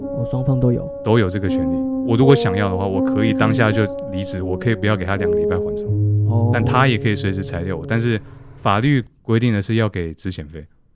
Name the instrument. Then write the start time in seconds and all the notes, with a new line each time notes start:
tuba
0.00 C#4
1.47 C4
2.20 A#3
2.92 C4
3.69 C#4
4.40 F#3
5.17 G#3
5.86 G#2
6.60 C#3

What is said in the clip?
我双方都有，都有这个权利。我如果想要的话，我可以当下就离职，我可以不要给他两个礼拜缓冲。哦，但他也可以随时裁掉我。但是法律规定的是要给资遣费。